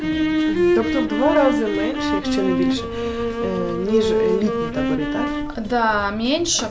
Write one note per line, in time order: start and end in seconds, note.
0.00 0.55 D#4
0.55 0.80 F4
0.80 1.08 D#4
1.08 1.64 D4
1.65 1.93 D#4
1.95 2.22 D4
2.22 2.76 C4
2.76 3.86 A#3
3.86 4.42 A3
4.45 4.72 A#3
4.72 4.98 C4
4.98 5.54 D4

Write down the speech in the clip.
дней. Угу. Тобто в два рази менше, якщо не більше, е, ніж літні табори, так? Да, меньше,